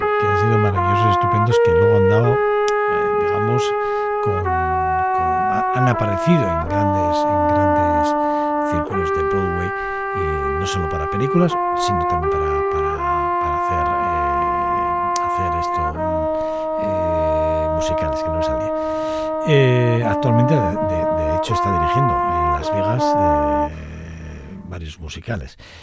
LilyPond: \new Staff \with { instrumentName = "trombone" } { \time 4/4 \tempo 4 = 81 gis'4 f'4 ais'4 gis'4~ | gis'2 fis'2 | e'4 d'2. | g'2.~ g'8 f'8~ |
f'8 g'4 f'2~ f'8~ | f'4. dis'2~ dis'8~ | dis'2. d'4 | dis'4 f'4. dis'8 d'4 | }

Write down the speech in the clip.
que han sido maravillosos estupendos que luego han dado eh, digamos con, con ha- han aparecido en grandes en grandes círculos de Broadway y no solo para películas sino también para para, para hacer eh, hacer esto un, eh, musicales que no me salía Eh, actualmente de hecho está dirigiendo en Las Vegas eh, varios musicales